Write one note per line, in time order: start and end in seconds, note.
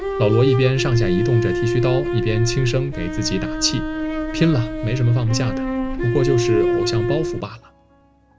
0.00 0.72 G4
0.75 2.91 F4
2.91 5.26 D#4
5.27 5.99 C4
5.99 7.41 F4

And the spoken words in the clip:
老罗一边上下移动着剃须刀，一边轻声给自己打气：“拼了，没什么放不下的，不过就是偶像包袱罢了。”